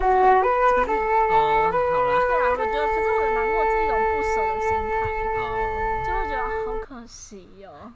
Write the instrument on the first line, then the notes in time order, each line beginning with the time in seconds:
flute
0.00 F#4
0.42 B4
0.87 A4
1.71 B4
2.58 A4